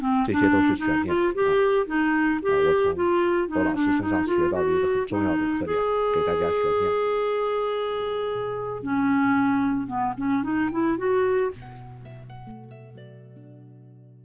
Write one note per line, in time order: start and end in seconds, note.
0.00 0.27 C4
0.31 0.77 D4
0.77 1.04 D#4
1.06 1.33 F4
1.34 1.86 G4
1.86 2.40 D#4
2.42 2.95 G4
2.95 3.47 F4
3.47 3.74 D#4
3.74 4.01 D4
4.01 4.26 D#4
4.26 4.52 F4
4.52 5.06 F#4
5.10 5.63 D#4
5.64 8.82 G#4
8.82 9.86 C#4
9.86 10.13 B3
10.17 10.43 C#4
10.43 10.69 D#4
10.71 10.97 E4
10.97 11.51 F#4